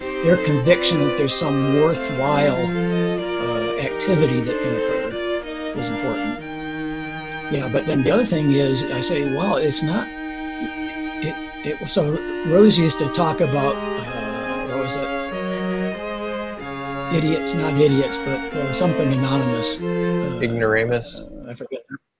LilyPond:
<<
  \new Staff \with { instrumentName = "violin" } { \time 4/4 \tempo 4 = 94 c''4 d''4 dis''4 f''4~ | f''8 dis''8 d''4 ais'4 c''4 | d''8 dis''8 f''4 g''2~ | g''8 gis''8 ais''4. gis''8 g''4~ |
g''2. ais''4~ | ais''4 gis''8 ais''8 gis''4 f''4 | dis''2 f''2 | fis''4 f''8 dis''8 cis''4 c''4 | }
  \new Staff \with { instrumentName = "violin" } { \time 4/4 g'8 a'8 b'4 c''2 | ais'16 a'8. ais'4 g'4 a'4 | ais'1~ | ais'1~ |
ais'1 | dis''2. cis''4~ | cis''4 c''4 cis''4 gis'4 | ais'4 c''4 ais'4 a'4 | }
  \new Staff \with { instrumentName = "viola" } { \time 4/4 dis'4 f'4 g'4 c'4 | f'2 dis'2 | f'8 dis'8 d'4 dis'2~ | dis'4 f'2 dis'4~ |
dis'2. f'4 | g'4 gis'8 g'8 gis'2 | ais'4 gis'2 cis'4~ | cis'4 c'4 cis'8 dis'8 f'4 | }
  \new Staff \with { instrumentName = "cello" } { \time 4/4 c'2~ c'8 ais8 a8 g8 | f4 ais4 dis'4 d'8 c'8 | ais2 dis2 | dis'4 d'2 dis'4~ |
dis'2. d'4 | dis'4 gis4 c'4 cis'4 | fis4 gis4 cis4 cis'4 | ais4 a4 ais4 f4 | }
>>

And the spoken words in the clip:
their conviction that there's some worthwhile uh, activity that can occur is important. Yeah, but then the other thing is, I say, well, it's not. It it. So Rose used to talk about uh, what was it? Idiots, not idiots, but uh, something anonymous. Uh, Ignoramus. I forget.